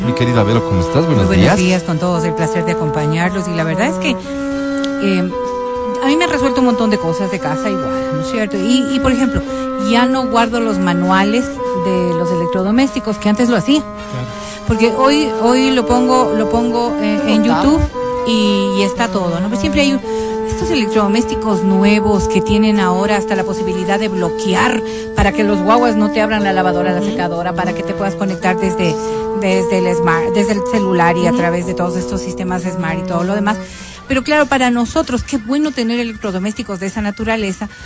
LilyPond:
\new Staff \with { instrumentName = "bassoon" } { \time 4/4 \tempo 4 = 57 e2 a4 gis8 fis8 | cis'4 b2 c'4 | cis'4 c'4 cis'4 b4 | gis2 a4 d4 |
d'4 b4 fis8 g8 a4~ | a1 | d'4 d4 e4 a4 | ais4 b4 b,4 fis4 | }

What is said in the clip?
Mi querida Vero, ¿cómo estás? Buenos, Muy buenos días. días. con todos, el placer de acompañarlos y la verdad es que eh, a mí me ha resuelto un montón de cosas de casa igual, ¿no es cierto? Y, y por ejemplo, ya no guardo los manuales de los electrodomésticos que antes lo hacía, Claro. porque hoy hoy lo pongo lo pongo eh, en. YouTube y, y está todo, ¿no? Pues siempre hay un- estos electrodomésticos nuevos que tienen ahora hasta la posibilidad de bloquear para que los guaguas no te abran la lavadora, la secadora, para que te puedas conectar desde, desde el smart, desde el celular y a través de todos estos sistemas de smart y todo lo demás. Pero claro, para nosotros, qué bueno tener electrodomésticos de esa naturaleza,